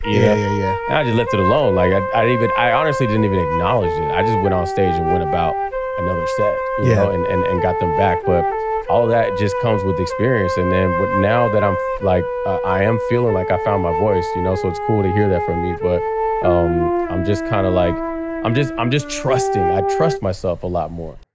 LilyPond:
\new Staff \with { instrumentName = "flute" } { \time 4/4 \tempo 4 = 95 ais'2 c''8 b'8 c''4~ | c''4 b'4 a'4 g'4~ | g'4 c''2 b'4 | a'4 g'8 a'8 b'2 |
c''2. b'4~ | b'4 a'2 gis'4~ | gis'4 a'4 f'4 e'4~ | e'2 d'8 g'4. | }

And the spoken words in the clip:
Yeah, know? yeah, yeah. And I just left it alone. Like I, I didn't even I honestly didn't even acknowledge it. I just went on stage and went about another set, you Yeah. know, and, and and got them back. But all of that just comes with experience. And then what, now that I'm like uh, I am feeling like I found my voice, you know, so it's cool to hear that from you. But um, I'm just kind of like I'm just I'm just trusting. I trust myself a lot more.